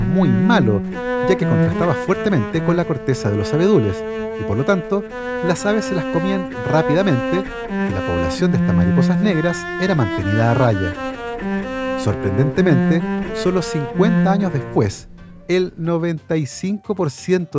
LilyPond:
\new Staff \with { instrumentName = "cello" } { \time 4/4 \tempo 4 = 129 fis2 b4 e8. gis16 | b8 a8 gis8 e8 a2~ | a2. b4 | c'2 b4 c'4 |
ais8 g8 c'4 f2 | f'4. e'8 d'8 cis'8 d'8 c'8 | ais8 g8 c'4 c4 f4 | g8 a8 ais4 f4 ais,4 | }